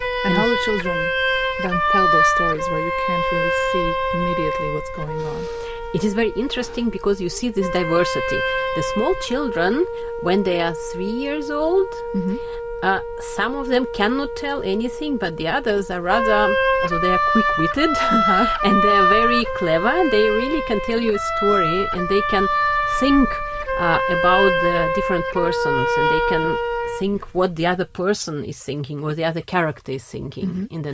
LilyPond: \new Staff \with { instrumentName = "oboe" } { \time 4/4 \tempo 4 = 71 b'4 c''4 d''4 c''4~ | c''2 ais'2~ | ais'4 c''2 ais'4~ | ais'1~ |
ais'2. c''4 | d''4 e''4 d''4 c''4~ | c''4 e''4 d''2 | c''2 ais'2 | }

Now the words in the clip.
And how do children then tell those stories where you can't really see immediately what's going on? It is very interesting because you see this diversity. The small children, when they are three years old, uh, some of them cannot tell anything, but the others are rather, so they are quick-witted and they are very clever. And they really can tell you a story, and they can think uh, about the different persons, and they can think what the other person is thinking or the other character is thinking in the